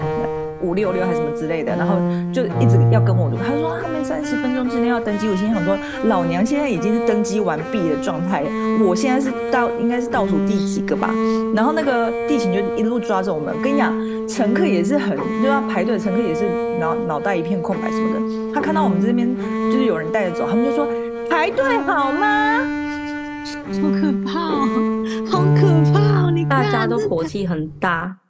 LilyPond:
\new Staff \with { instrumentName = "double bass" } { \time 4/4 \tempo 4 = 71 dis4 ais4 f4 ais,4 | ais8 c'8 d'8 ais8 dis'8 d'8 c'4 | ais4 c'4 a4 ais4 | g4 a4 ais2 |
a4 g4 a4 ais4~ | ais4 a4 g4 a4 | ais4. cis'8 d'2 | g4 a4 d2 | }